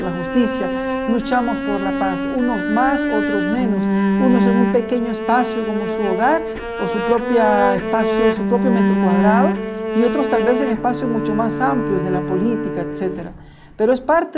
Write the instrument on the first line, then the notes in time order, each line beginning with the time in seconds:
cello
0.00 C4
1.19 C#4
2.38 D4
3.57 G3
4.75 A3
6.58 A#3
7.18 B3
7.80 A3
8.36 G3
9.55 A3
10.76 D3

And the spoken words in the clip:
la justicia, luchamos por la paz, unos más, otros menos, unos en un pequeño espacio como su hogar o su propio espacio, su propio metro cuadrado, y otros tal vez en espacios mucho más amplios de la política, etc. Pero es parte